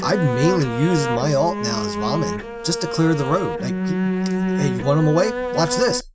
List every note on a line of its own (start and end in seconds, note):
0.00 0.60 B3
0.62 1.19 A#3
1.19 2.39 G#3
2.40 3.58 A#3
3.58 4.78 F#3
4.81 6.01 B3